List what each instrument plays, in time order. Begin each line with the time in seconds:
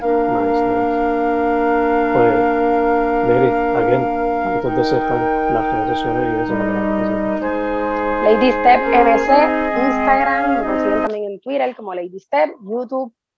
0.00 bassoon A#3, clarinet D4, oboe A#4, flute F5
4.63 bassoon D#3, clarinet D#4, flute G5
6.47 bassoon G3, flute D#5
7.39 bassoon G#3, oboe G#4, flute C5
8.79 bassoon A#3, clarinet C#4
9.25 bassoon C4, clarinet D#4, flute D#5
9.69 bassoon G#3, clarinet C4
10.17 clarinet C#4, bassoon C#4, flute F5
10.60 bassoon C4, clarinet D#4, flute D#5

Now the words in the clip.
Nice, nice. Pues Lady, again, antes de cerrar las redes sociales y eso, para que la gente sepa. Lady Step MC, Instagram, me consiguen también en Twitter como Lady Step, YouTube,